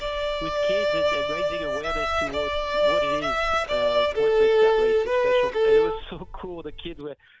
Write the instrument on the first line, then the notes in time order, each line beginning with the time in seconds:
violin
0.00 D5
1.83 E5
2.33 D5
3.21 E5
3.68 D5
4.15 A4
5.05 B4
5.53 A4